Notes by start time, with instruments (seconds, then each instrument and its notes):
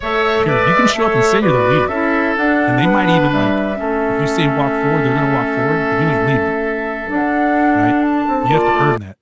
0.00 bassoon A3, clarinet A4, oboe C#5, flute E5
0.47 clarinet B4, oboe D5
0.70 bassoon G#3
0.93 bassoon A3, clarinet A4, oboe C#5
1.41 bassoon B3, clarinet F#4, oboe B4, flute D5
1.87 bassoon C#4, clarinet E4, oboe A4, flute E5
2.36 bassoon D4, clarinet D4, flute F#5
2.82 bassoon B3, oboe B4
3.32 bassoon G3, flute E5
3.75 bassoon A3, clarinet C#4, oboe A4
7.08 bassoon D4, clarinet D4, flute F#5
8.02 flute A5
8.28 bassoon C4
8.47 bassoon A#3, clarinet F4, oboe D5
8.74 bassoon A3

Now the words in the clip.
Period. Mhm. You can show up and say you're their leader. And they might even like if you say walk forward, they're going to walk forward, but you ain't leading them, right. right? You have to earn that.